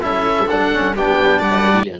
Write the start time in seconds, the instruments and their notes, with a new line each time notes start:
0.00 cello C#4, trombone E4, viola A4, oboe E5
0.46 cello D4, trombone D4, oboe F#5
0.73 trombone C#4
0.95 cello B3, trombone D4, viola G4, oboe G5
1.38 cello G3, viola D5, oboe F#5